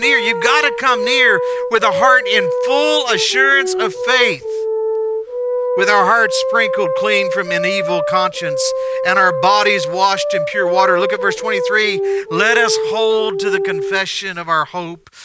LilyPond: \new Staff \with { instrumentName = "horn" } { \time 4/4 \tempo 4 = 137 ais'2 b'2 | cis''4 b'2 a'8 g'8 | fis'4 b'4 a'2 | b'2 c''2~ |
c''4 d''2 c''4~ | c''2. d''4 | c''4. b'16 a'16 b'4 g'4 | a'2 g'2 | }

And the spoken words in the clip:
near? You've got to come near with a heart in full assurance of faith with our hearts sprinkled clean from an evil conscience and our bodies washed in pure water. Look at verse 23. Let us hold to the confession of our hope